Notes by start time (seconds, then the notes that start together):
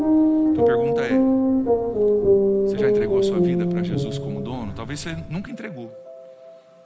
0.00 D#4
0.58 A#3
1.09 C4
1.66 A#3
1.93 G#3
2.23 G3
2.76 G#3
3.09 G3
3.34 F3
3.92 C#3